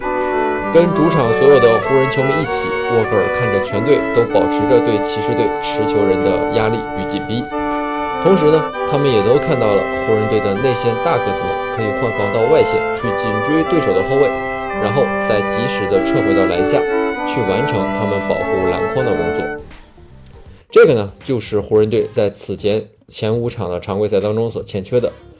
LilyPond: <<
  \new Staff \with { instrumentName = "trumpet" } { \time 4/4 \tempo 4 = 98 b'4. cis''8 d''4 e''4 | fis''4 d''4 e''4 fis''4~ | fis''1~ | fis''2~ fis''16 g''4 e''8.~ |
e''4~ e''16 g''2 e''8.~ | e''16 f''4 d''4 e''4.~ e''16 | d''2 e''4 fis''4~ | fis''4 e''2 fis''4 | }
  \new Staff \with { instrumentName = "viola" } { \time 4/4 fis'4 g'4 a'8 d''8 cis''8 b'8 | cis''4 b'4 a'2~ | a'1~ | a'16 d''2. c''8.~ |
c''4~ c''16 d''2 c''8.~ | c''4~ c''16 d''4. b'16 c''4~ | c''4 b'4 e'4 a'4 | b'2 a'2 | }
  \new Staff \with { instrumentName = "saxophone" } { \time 4/4 d'4. e'8 fis'4 a'8 g'8 | fis'2 e'4 d'4~ | d'1~ | d'16 a'2 g'4.~ g'16~ |
g'1~ | g'16 a'4 g'2~ g'8.~ | g'2. fis'8 e'8 | d'2 cis'4 a4 | }
  \new Staff \with { instrumentName = "bassoon" } { \time 4/4 b8 a8 g4 fis4 a4 | ais4 b4 cis'4 d'4~ | d'4 d2.~ | d16 d'4 c'4 b4 c'8.~ |
c'4~ c'16 b2 c'8 b16~ | b16 a4 b4 c'8. c4 | g2 cis'4 d'8 cis'8 | b8 a8 g4 a4 d4 | }
>>